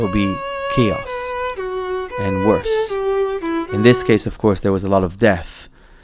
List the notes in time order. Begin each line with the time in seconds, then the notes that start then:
0.00 C#5
1.05 B4
1.56 F#4
2.10 B4
2.63 A4
2.89 G4
3.41 E4
3.67 F#4